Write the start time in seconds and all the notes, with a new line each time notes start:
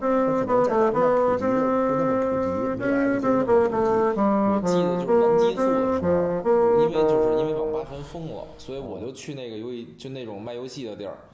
0.00 C4
0.46 B3
0.68 A3
0.93 B3
1.39 C4
2.78 C#4
3.21 C4
3.46 A#3
3.70 A3
4.15 G3
4.61 F3
5.06 A#3
5.56 C4
6.01 F3
6.43 A#3
6.92 D#3